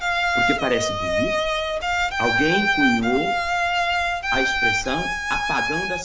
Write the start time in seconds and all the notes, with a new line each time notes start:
0.00 F5
0.58 D#5
1.81 F5
2.10 G5
3.02 F5
4.22 G5
4.85 G#5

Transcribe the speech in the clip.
porque parece bonito, alguém cunhou a expressão apagão das